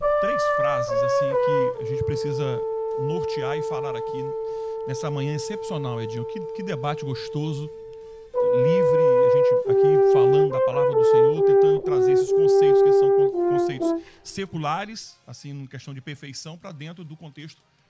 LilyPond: \new Staff \with { instrumentName = "horn" } { \time 4/4 \tempo 4 = 137 d''2 cis''4 b'4 | a'1~ | a'1~ | a'1~ |
a'2. b'4~ | b'2 g'2 | c''8 b'8 a'4 g'4 fis'4 | g'2~ g'8 f'4 e'8 | }